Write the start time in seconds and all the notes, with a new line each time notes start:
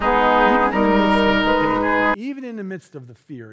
0.00 G#3 B3 D#4 G#4
0.71 G3 D#4 A#4
1.44 G#3 B4
1.81 G#4